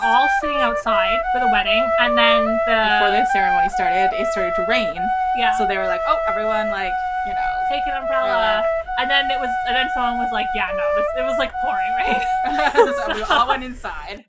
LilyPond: \new Staff \with { instrumentName = "flute" } { \time 4/4 \tempo 4 = 146 g''4 d''4 e''4 fis''4 | e''4 d''4 e''4 fis''4 | g''4 fis''4 e''2 | fis''2 e''2~ |
e''8 fis''2. e''8~ | e''4. fis''2~ fis''8~ | fis''2 d''4 e''4 | fis''2. cis''4 | }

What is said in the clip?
all sitting outside for the wedding. And then the Before the ceremony started, it started to rain. yeah. So they were like, "Oh, everyone, like, you know, take an umbrella. uh, And then it was and then someone was like, Yeah, no, this it was like pouring, right? so we all went inside.